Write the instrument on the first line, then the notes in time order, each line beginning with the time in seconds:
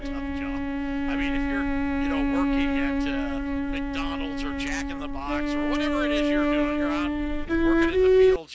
viola
0.00 C#4
5.26 D4
7.48 E4
7.92 F#4